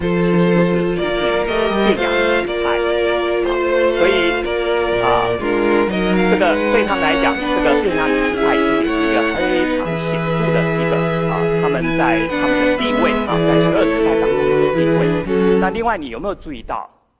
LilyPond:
<<
  \new Staff \with { instrumentName = "violin" } { \time 4/4 \tempo 4 = 122 c''2 d''4 dis''4 | f''4 d''2 c''4 | f''4 d''2 ais'4 | dis''8 f''8 fis''2. |
gis''4 e''4 fis''2 | e''1 | gis''4 fis''4 e''4 d''4 | cis''8 b'2~ b'8 a'4 | }
  \new Staff \with { instrumentName = "violin" } { \time 4/4 a'2 ais'2 | c''4 ais'2 c''4~ | c''4 ais'2 f'4 | ais'4 b'4 cis''4 b'8 a'8 |
gis'2 cis''4 b'4~ | b'2. gis'4 | b'2. gis'4 | a'2 gis'4 fis'4 | }
  \new Staff \with { instrumentName = "viola" } { \time 4/4 f'2. g'4 | f'1~ | f'2. d'4 | dis'2 cis'4 d'4 |
dis'4 e'2 dis'4 | gis'1 | e'4 d'4 b4 e'4~ | e'4 fis'4 e'8 d'8 cis'4 | }
  \new Staff \with { instrumentName = "cello" } { \time 4/4 f2 ais4 a8 g8 | a4 ais2 a4~ | a4 ais4 ais,4 gis4 | fis4 gis4 ais4 b4 |
c'4 cis'4 a4 b4 | e1~ | e4 b4 gis4 e4 | a4 d4 e4 fis4 | }
>>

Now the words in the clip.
其实就是出自于便雅悯支派，啊，所以啊，这个对他们来讲，这个便雅悯支派这也是一个非常显著的一个啊，他们在他们的地位啊，在十二支派当中的一个地位。那另外，你有没有注意到，